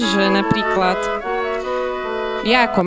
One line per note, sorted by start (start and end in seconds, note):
0.00 0.20 C#4
0.00 0.61 E4
0.00 0.39 G#4
0.00 0.58 C#5
0.20 0.41 B3
0.40 0.81 A3
0.40 0.79 A4
0.58 0.80 F#4
0.58 0.78 D#5
0.79 1.22 G#3
0.79 1.21 G#4
0.79 1.19 B4
0.79 1.21 E5
1.19 1.63 A#3
1.19 2.44 F#4
1.19 1.60 C#5
1.19 1.42 F#5
1.42 1.62 E5
1.62 2.02 B3
1.62 2.81 B4
1.62 2.43 D#5
2.02 2.43 A3
2.44 2.81 G#3
2.44 2.81 B3
2.44 2.81 E5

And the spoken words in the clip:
že napríklad ja ako